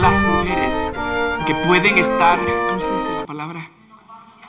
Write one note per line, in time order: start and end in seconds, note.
0.00 0.47 G3
0.00 0.23 G4
0.00 0.21 A#4
0.00 0.45 D5
0.22 0.46 F4
0.22 0.45 A4
0.45 0.94 C4
0.45 0.92 D#4
0.45 0.70 G4
0.45 0.91 D#5
0.71 0.94 A4
0.92 1.40 A#3
0.92 1.39 D4
0.92 1.87 A#4
0.92 1.38 F5
1.38 1.85 D#3
1.38 1.86 D#4
1.38 1.84 G5
1.84 2.31 A3
1.84 2.32 C4
1.84 2.33 C5
1.84 2.08 F5
2.09 2.32 D#5
2.32 2.80 A#3
2.32 2.77 F4
2.32 3.03 A#4
2.32 2.78 D5
2.77 3.25 C4
2.77 3.24 D#4
2.77 3.25 D#5
3.03 3.25 A4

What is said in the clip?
las mujeres que pueden estar, ¿cómo se dice la palabra?